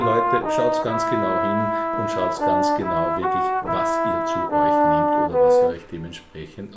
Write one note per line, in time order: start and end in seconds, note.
0.00 0.42 F4
0.44 0.86 D#4
0.87 2.39 E4
2.39 2.80 D4
2.81 3.22 E4
3.22 3.63 F#4
3.66 4.49 E4
4.49 5.30 D4
5.30 5.72 B3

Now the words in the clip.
Leute, schaut ganz genau hin und schaut ganz genau wirklich, was ihr zu euch nehmt oder was ihr euch dementsprechend